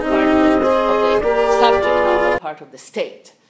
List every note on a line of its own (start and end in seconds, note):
0.00 1.20 C4
0.00 0.59 D#4
0.00 0.61 G4
0.00 1.19 D#5
0.61 1.21 G#4
0.61 1.20 C5
1.19 1.81 A#3
1.19 1.81 G4
1.19 1.79 A#4
1.19 2.37 D5
1.79 2.38 B3
1.79 2.38 F4
1.79 2.37 G#4